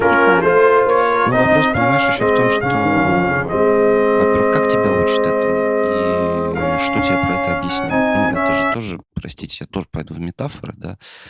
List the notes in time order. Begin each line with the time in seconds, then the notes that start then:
0.00 A#3 C#4 F4 A#4
0.41 A3 F4 C5
0.85 A#3 C#5
1.12 A#4
1.31 C4 D#4 G#4 D#5
1.74 C#4 F5
2.18 G#3 C4 D#5
2.61 C#3 C#4 F5
2.82 D#3
3.06 F3
3.28 C#3
3.48 G#3 C4 D#5
6.54 C#4 F5
7.68 F#5
7.89 C4 D#4 G#5
8.32 C#4 E5